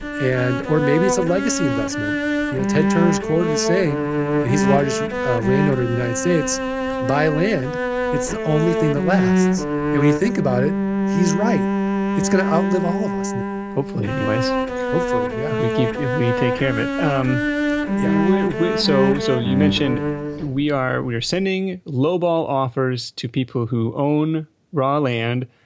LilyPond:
\new Staff \with { instrumentName = "cello" } { \time 4/4 \tempo 4 = 94 d'8 cis'8 b4 cis'4 d'4 | g4 a4 d4 g8 a8 | b8 g8 c'2. | b4 a4 fis4 d4 |
g1~ | g2 c'4 b4 | a4 b4 cis'4 d'4 | g4 a8 g8 a8 g,8 d4 | }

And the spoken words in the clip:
and or maybe it's a legacy investment. You know, Ted Turner's quoted as saying, and he's the largest uh, landowner in the United States. Buy land; it's the only thing that lasts. And when you think about it, he's right. It's going to outlive all of us. Hopefully, anyways. Hopefully, yeah. if we keep if we take care of it. Um, Yeah. we we so so you mentioned we are we are sending lowball offers to people who own raw land,